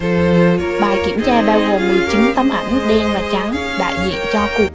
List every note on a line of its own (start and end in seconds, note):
0.00 0.59 F3
0.00 1.18 F4
0.00 0.59 A4
0.00 0.58 C5
0.58 1.18 A#3
0.58 1.18 A#4
0.58 1.16 C#5
1.18 1.74 C4
1.18 1.78 D#4
1.18 2.05 G#4
1.18 1.77 D#5
1.74 2.33 C#4
1.74 2.06 F4
1.74 2.35 F5
2.05 2.33 G4
2.05 2.33 A#4
2.33 3.52 G#3
2.33 4.10 G#4
2.33 3.50 C5
2.33 3.52 D#5
3.52 4.11 C#4
3.52 4.69 C#5
3.52 4.10 F5
4.11 4.69 A#3
4.11 4.69 A#4
4.11 4.69 G5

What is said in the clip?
Bài kiểm tra bao gồm 19 tấm ảnh đen và trắng đại diện cho cuộc